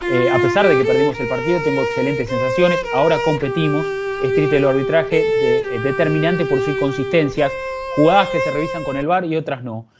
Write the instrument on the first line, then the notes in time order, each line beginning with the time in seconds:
violin
0.01 F4
0.57 G4
0.83 A4
1.13 A#4
2.28 C5
2.83 A#4
3.41 G4
5.10 A4
5.63 G4
7.36 C5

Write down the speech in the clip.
a pesar de que perdimos el partido, tengo excelentes sensaciones. Ahora competimos. Es triste el arbitraje, determinante por sus inconsistencias. Jugadas que se revisan con el VAR y otras no.